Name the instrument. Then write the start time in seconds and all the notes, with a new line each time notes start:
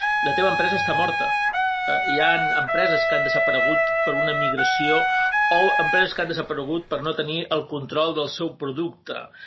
trumpet
0.00 G#5
1.53 F#5
2.67 E5
4.57 F#5
5.31 G#5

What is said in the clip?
la teva empresa està morta. Eh, hi ha empreses que han desaparegut per una migració o empreses que han desaparegut per no tenir el control del seu producte,